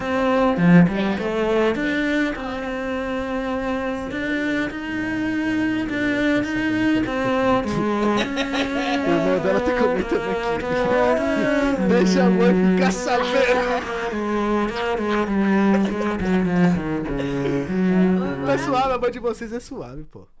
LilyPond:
\new Staff \with { instrumentName = "cello" } { \time 4/4 \tempo 4 = 102 c'4 f8 g8 a4 d'4 | c'2. d'4 | dis'2 d'4 dis'4 | c'4 gis4 cis'2 |
b4 ais4 b4 cis'4 | fis2 b4. ais8 | gis4 ais8 gis8 g4 gis8 fis8 | f8 dis8 cis4 fis4 cis4 | }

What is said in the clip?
Todo mundo do trem. Aí eu gravei bem na hora. Você é louco, mano. É, agora a mãe dela vai ficar sabendo que ela fica tudo. tu- o irmão dela tá comentando aqui. Deixa a mãe ficar sabendo. Tá suave, a mãe de vocês é suave, pô.